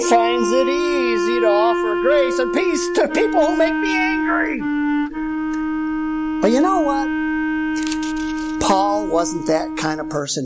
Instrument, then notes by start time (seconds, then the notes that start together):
clarinet
0.00 F4
3.06 D#4
4.57 D4
5.10 D#4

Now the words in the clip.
finds it easy to offer grace and peace to people who make me angry. But you know what? Paul wasn't that kind of person